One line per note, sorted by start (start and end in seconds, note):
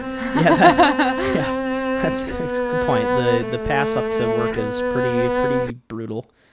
0.00 2.26 C4
2.30 3.41 B3
3.41 4.54 A3
4.54 5.68 B3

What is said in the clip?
that, yeah, that's, that's a good point. the The pass up to work is pretty pretty brutal